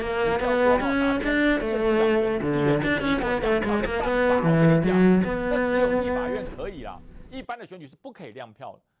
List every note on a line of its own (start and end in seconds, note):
0.00 0.39 A#3
0.39 0.80 B3
0.80 1.20 C#4
1.23 1.60 D4
1.60 2.40 A3
2.41 2.82 D3
2.83 3.01 D4
3.01 3.21 C#4
3.21 3.42 B3
3.42 3.62 A3
3.64 3.84 G#3
3.85 4.03 A#3
4.03 4.42 B3
4.42 4.82 E3
4.83 5.23 F#3
5.24 6.45 B3